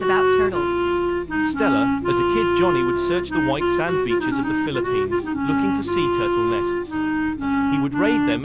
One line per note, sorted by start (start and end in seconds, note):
0.00 0.50 F#4
0.50 1.27 F4
1.27 1.52 D#4
1.52 2.01 C#4
2.01 3.28 F4
3.28 3.53 D#4
3.58 3.83 F4
3.84 4.07 F#4
4.07 4.19 F4
4.19 4.30 D#4
4.30 4.43 C#4
4.43 4.68 D#4
4.72 4.82 F4
4.82 5.07 F#4
5.08 5.21 F4
5.22 5.34 D#4
5.34 5.84 C#4
5.84 6.86 F4
6.87 7.36 D#4
7.36 7.87 C#4
7.90 8.39 D4